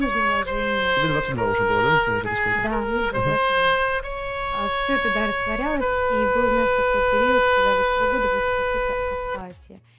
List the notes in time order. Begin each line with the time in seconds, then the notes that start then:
0.00 C#5
0.45 C5
1.36 A#4
2.24 G#4
2.71 A#4
3.13 C5
4.03 C#5
5.80 B4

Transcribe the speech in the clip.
нужны вложения. Тебе 22 уже было, да, на тот момент, или сколько? Да, мне было 22. А все это, да, растворялось, и был, знаешь, такой период, когда вот полгода просто какая-то апатия.